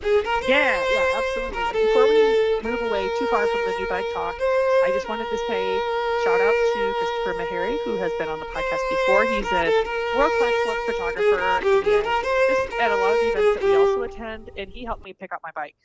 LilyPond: \new Staff \with { instrumentName = "violin" } { \time 4/4 \tempo 4 = 137 gis'8 ais'8 c''2~ c''8 ais'8 | a'2 ais'2~ | ais'2 c''4. ais'8~ | ais'1~ |
ais'2.~ ais'8 c''8~ | c''4. ais'8 a'8 ais'4.~ | ais'4. gis'8 ais'8 g'8 gis'8 ais'8 | c''4 ais'4. gis'8 g'4 | }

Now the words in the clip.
Yeah, yeah, absolutely. And before we move away too far from the new bike talk, I just wanted to say shout out to Christopher Meharry, who has been on the podcast before. He's a world class photographer and just at a lot of the events that we also attend, and he helped me pick up my bike.